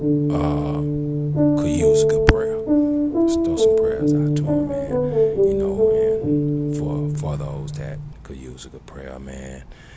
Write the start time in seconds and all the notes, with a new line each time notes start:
0.00 D3
1.36 D4
1.78 A3
2.66 D4
3.14 E4
3.57 A3
3.98 D3
4.46 D4
4.66 C#4
4.91 B3
5.11 A3
5.36 G3
5.76 A3
6.23 D3